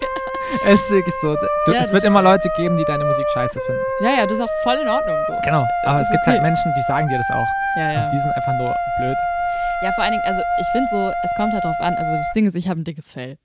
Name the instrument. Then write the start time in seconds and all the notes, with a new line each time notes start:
flute
0.00 C5
1.32 D5
1.76 D#5
2.63 D5
3.55 C5
4.44 D#5
5.29 F5
7.06 G5
7.93 F5